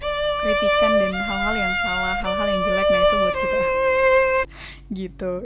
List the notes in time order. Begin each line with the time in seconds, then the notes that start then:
0.02 D5
1.12 F5
2.24 D5
3.34 C5